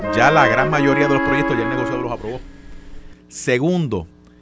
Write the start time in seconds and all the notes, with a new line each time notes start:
0.00 G#3 D#4 C5 D#5
0.35 E4
0.55 F#4
0.70 C#4 E4 G#4 C#5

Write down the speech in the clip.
Ya la gran mayoría de los proyectos ya el negociado los aprobó. Segundo,